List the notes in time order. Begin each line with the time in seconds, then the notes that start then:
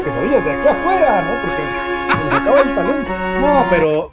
0.00 C#3 F4 C#5 G#5
2.23 C#4
3.06 F#3 F#4 A#5
3.43 F4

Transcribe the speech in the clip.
quesadillas de aquí afuera, ¿no? Porque se nos acaba el talento. No, pero,